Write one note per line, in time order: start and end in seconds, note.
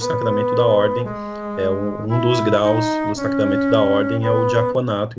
0.00 1.04 B3
1.04 2.08 G#3
2.08 2.60 E4
2.63 3.16 D#4
3.16 4.21 C#4
4.21 4.74 B3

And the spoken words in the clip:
sacramento da ordem. É o, um dos graus do sacramento da ordem é o diaconato.